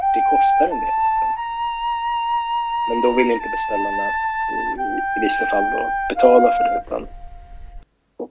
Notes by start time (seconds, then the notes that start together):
0.00 G5
0.70 A5
1.36 A#5
3.39 A5
4.76 G5
6.15 F5